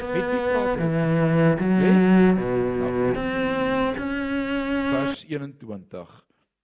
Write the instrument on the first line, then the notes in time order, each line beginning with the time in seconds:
cello
0.00 B3
0.78 E3
1.59 F#3
2.36 B2
3.14 C4
3.97 C#4